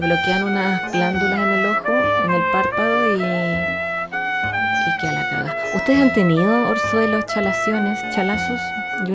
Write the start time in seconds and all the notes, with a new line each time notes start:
0.01 G5
0.45 F#5
0.92 G5
1.14 F#5
1.37 E5
1.83 D5
2.28 C5
2.71 D5
3.18 E5
4.11 F#5
4.52 G5
4.98 F#5
5.46 E5
6.36 D5
7.27 E5
7.73 F#5